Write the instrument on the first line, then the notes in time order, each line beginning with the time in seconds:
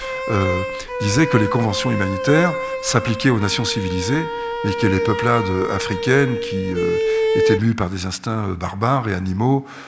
violin
0.00 C5
0.87 B4
1.67 C5
3.37 A#4
6.74 A4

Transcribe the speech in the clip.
euh, disait que les conventions humanitaires s'appliquaient aux nations civilisées, mais que les peuplades africaines qui euh, étaient mues par des instincts euh, barbares et animaux